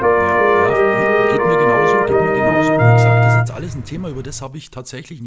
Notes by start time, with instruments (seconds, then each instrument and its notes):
0.00 tuba A#3, trombone F4, horn A#4, trumpet D5
0.37 tuba G#3
0.69 tuba G3, trombone G4, trumpet D#5
1.05 tuba G#3
1.38 tuba A#3, trombone F4, trumpet D5
1.72 tuba G#3
2.07 tuba G3, trombone D#4, trumpet D#5
2.46 tuba D#3
2.78 tuba A#2, trumpet F5